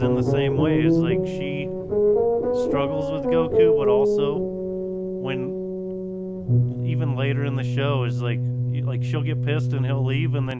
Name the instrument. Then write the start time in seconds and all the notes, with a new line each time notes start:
tuba
0.00 B2
0.25 C#3
0.57 D#3
0.82 E3
1.07 F#3
1.89 G#3
2.15 A#3
2.42 B3
2.71 C#4
3.23 B3
3.52 A3
3.79 G#3
4.32 F#3
6.48 B2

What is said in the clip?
in the same way. Is like she struggles with Goku, but also when even later in the show is like like she'll get pissed and he'll leave, and then